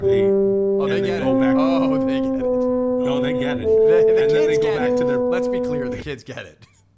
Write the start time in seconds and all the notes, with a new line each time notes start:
0.01 G3
1.21 C4
2.39 B3
3.62 A3
4.77 B3